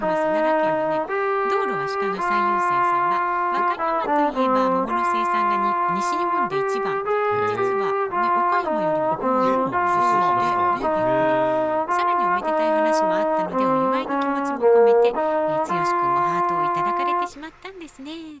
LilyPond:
\new Staff \with { instrumentName = "trombone" } { \time 4/4 \tempo 4 = 111 dis'2 g'2 | f'2. e'8 d'8 | c'4 f'2. | g'4 gis'4 g'4 f'4 |
dis'4 c'4 f'2 | dis'2 f'4 dis'4~ | dis'4 c'4 cis'4 ais4 | dis'4 f'2. | }